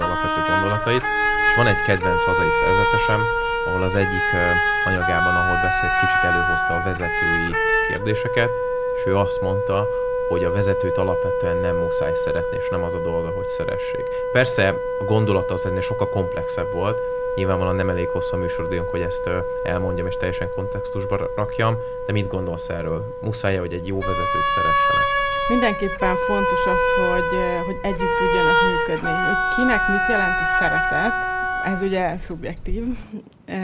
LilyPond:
\new Staff \with { instrumentName = "oboe" } { \time 4/4 \tempo 4 = 60 dis'4 gis'4 ais'2 | gis'4 fis'2 gis'8 a'8 | b'1~ | b'1~ |
b'1~ | b'1 | cis''2 b'2 | ais'4 fis'2. | }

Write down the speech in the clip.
alapvető gondolatait, és van egy kedvenc hazai szerzetesem, ahol az egyik anyagában, ahol beszélt, kicsit előhozta a vezetői kérdéseket, és ő azt mondta, hogy a vezetőt alapvetően nem muszáj szeretni, és nem az a dolga, hogy szeressék. Persze a gondolata az ennél sokkal komplexebb volt, nyilvánvalóan nem elég hosszú a műsoridőnk, hogy ezt elmondjam és teljesen kontextusba rakjam, de mit gondolsz erről? Muszáj hogy egy jó vezetőt szeressenek? Mindenképpen fontos az, hogy, hogy együtt tudjanak működni. Hogy kinek mit jelent a szeretet, ez ugye szubjektív,